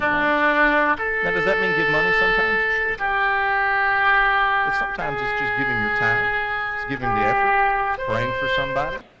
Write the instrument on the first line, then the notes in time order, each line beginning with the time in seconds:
oboe
0.00 D4
0.97 A4
2.98 G4
5.00 G#4
7.00 G4
7.98 C5